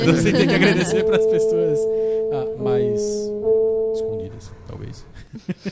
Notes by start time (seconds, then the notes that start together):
0.00 E3
0.88 A3
2.58 G#3
3.41 A3